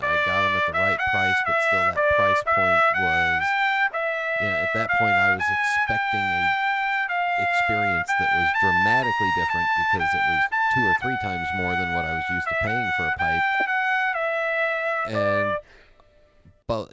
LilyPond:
\new Staff \with { instrumentName = "trumpet" } { \time 4/4 \tempo 4 = 123 d''4. e''8 fis''4 e''4 | d''4 e''4 fis''4 g''4 | e''2 f''4 gis''4 | g''2~ g''8 f''4.~ |
f''8 g''4 a''4 ais''4 a''8~ | a''8 g''4 a''4 fis''4.~ | fis''4. e''8 fis''4 g''4 | fis''4 e''2 d''4 | }